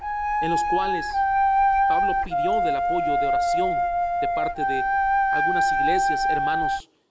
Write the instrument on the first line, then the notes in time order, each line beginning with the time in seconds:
flute
0.00 G#5
1.12 G5
2.30 F5
4.54 G5